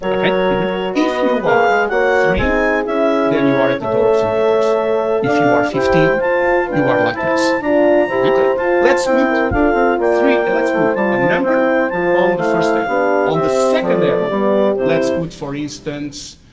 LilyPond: <<
  \new Staff \with { instrumentName = "clarinet" } { \time 4/4 \tempo 4 = 126 cis''2 dis''4 f''4 | fis''4 gis''4 e''4 cis''4 | e''2. f''4 | g''4 a''4 g''4 a''4 |
ais''2 a''4 g''4 | f''4 g''2 a''4 | g''4 a''4 f''2 | e''4 d''2 c''4 | }
  \new Staff \with { instrumentName = "horn" } { \time 4/4 ais'2 b'2 | cis''4 gis'2. | cis''2. d''4 | c''2 b'4 c''4 |
d''4 c''2~ c''8 ais'8 | a'4 d''4 c''2~ | c''2. g'4~ | g'4 a'4 g'2 | }
  \new Staff \with { instrumentName = "horn" } { \time 4/4 fis'2. gis'4 | fis'4 dis'4 e'2 | a'1 | g'4 f'4 d'4 e'4 |
f'4 g'4 f'4 e'4 | f'2 e'4 f'4 | e'4 f'4 e'4 d'4 | c'4. b16 a16 b4 e'4 | }
  \new Staff \with { instrumentName = "bassoon" } { \time 4/4 fis2 b4 ais8 gis8 | ais4 c'4 cis'2 | a2. d'4 | e'4 f'2 e'4 |
d'4 e'4 f'4 c'4 | d'8 c'8 ais4. a8 g8 f8 | c'4 f4 a4 b4 | c'4 f4 g4 c4 | }
>>